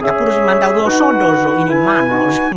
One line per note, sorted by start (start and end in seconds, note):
0.00 0.84 C#4
0.00 0.84 G#4
0.00 0.82 C#5
0.00 0.85 E5
0.82 1.67 D#4
0.82 1.68 F#4
0.82 2.51 B4
0.82 1.70 F#5
1.67 2.09 E4
1.67 2.52 G#5
2.09 2.52 D#4
2.09 2.51 F#4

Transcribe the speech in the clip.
che pure si mandava due sodos in manno.